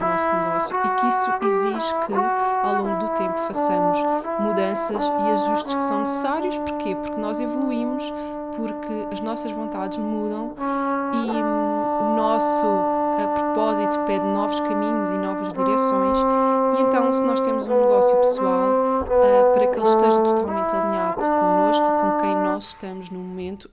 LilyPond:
\new Staff \with { instrumentName = "trombone" } { \time 4/4 \tempo 4 = 85 e'4 fis'4 g'8 e'8 fis'4 | e'4 d'4 e'4 d'4 | cis'4 d'2.~ | d'2. cis'4 |
d'1~ | d'2 c'2~ | c'4 b4 c'4 b4 | a4 e'4 d'2 | }